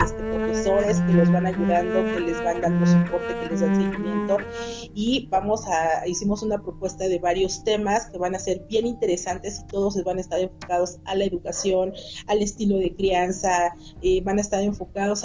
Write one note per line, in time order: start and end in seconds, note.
0.00 0.87 A3
0.87 1.52 F3
1.55 1.76 G3
1.76 2.18 A3
2.18 2.62 A#3
2.65 3.07 F3
3.07 3.50 A#3
3.50 3.93 G3
3.95 4.38 G#3
4.40 4.82 A#3
4.82 14.02 D#3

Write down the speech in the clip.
este, profesores que los van ayudando, que les van dando soporte, que les dan seguimiento. Y vamos a, hicimos una propuesta de varios temas que van a ser bien interesantes y todos van a estar enfocados a la educación, al estilo de crianza, eh, van a estar enfocados